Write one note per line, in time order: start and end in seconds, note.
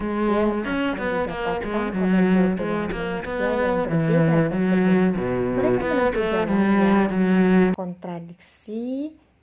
0.00 0.65 G#3
0.65 0.97 C#4
0.97 1.28 B3
1.28 1.60 A#3
1.63 1.92 G#3
1.92 2.57 F#3
2.57 2.90 G#3
2.91 3.23 A#3
3.24 3.89 B3
3.89 4.50 E3
4.50 5.15 F#3
5.16 5.80 B2
5.80 6.13 B3
6.15 6.47 A3
6.47 7.09 G3
7.09 7.74 F#3